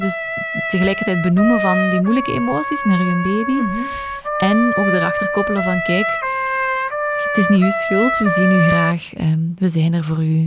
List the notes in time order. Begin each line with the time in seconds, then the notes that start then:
0.00 E5
1.36 D#5
2.04 C#5
4.23 D5
5.56 E5
6.22 C5
6.90 D5
7.60 E5
8.24 D5